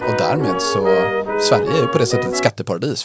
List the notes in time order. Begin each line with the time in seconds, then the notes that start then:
0.00 B3 D#4 F#4 B4
0.40 A#3 C#4 C#5
0.63 G#4
0.81 G3 A#3 A#4 D#5
1.24 G#3 D#4 G#4 B4
1.65 A#3 C#4 C#5
1.92 F#4
2.09 B3 D#5
2.31 C#4 E5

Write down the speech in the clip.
och därmed så, Sverige är ju på det sättet ett skatteparadis